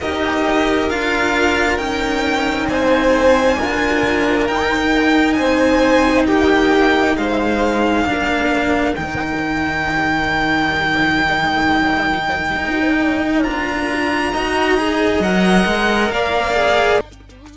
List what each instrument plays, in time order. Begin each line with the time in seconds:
0.00 cello D#4 G4, violin A#4 D#5
0.89 cello D4 F4, violin F5
1.77 cello C#4 D#4, violin G5
2.68 cello C4, violin C5 G#5
3.58 cello D4 F4, violin A#4
4.47 cello D#4, violin G5
5.33 cello C4, violin C5 G#5
6.26 cello A#3, violin G4 G5
7.16 cello G#3, violin C5 F5
8.04 cello A#3 D4, violin A#4
8.94 cello D#3 D#4, violin G5
12.55 cello D#4
13.42 cello D4 F4, violin A#5
14.32 cello D#4 F#4, violin D#5
14.77 cello G#4
15.19 cello F#3 A#4, violin F#5
15.65 cello G#3
16.10 cello A#3, violin D5 F5
16.55 cello G#4